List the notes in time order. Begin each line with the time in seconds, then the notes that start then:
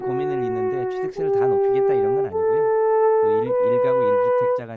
0.00 F#4
1.15 G4
2.31 A4
3.45 B4